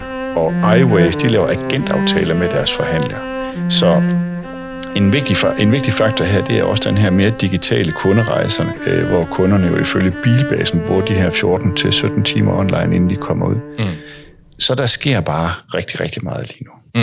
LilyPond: \new Staff \with { instrumentName = "cello" } { \time 4/4 \tempo 4 = 135 c'4 f4 e8 d8 c4 | g4 a4 b4 c'4 | f2 c'2~ | c'1~ |
c'4.~ c'16 f'4 e'4 d'16~ | d'8. cis'2 d'4 a16~ | a4.~ a16 d2~ d16~ | d1 | }